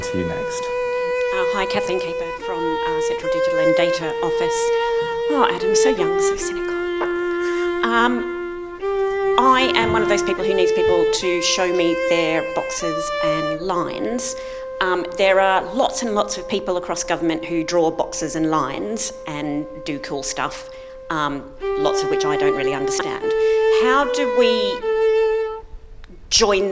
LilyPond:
\new Staff \with { instrumentName = "violin" } { \time 4/4 \tempo 4 = 75 b'2. ais'4 | c''4 ais'2 a'8 g'8 | f'2. g'4 | f'4 a'4 c''2 |
d''4 c''2.~ | c''1~ | c''2. g'4~ | g'4 a'4 b'4 a'4 | }